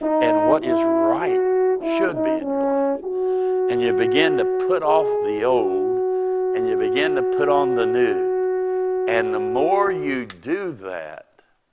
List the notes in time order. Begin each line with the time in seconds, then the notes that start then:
0.01 D#4
0.62 E4
1.19 F#4
1.81 E4
2.13 D#4
2.39 C#4
3.02 F#4
4.84 G#4
5.43 F#4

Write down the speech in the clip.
and what is right should be in your life. And you begin to put off the old and you begin to put on the new. And the more you do that,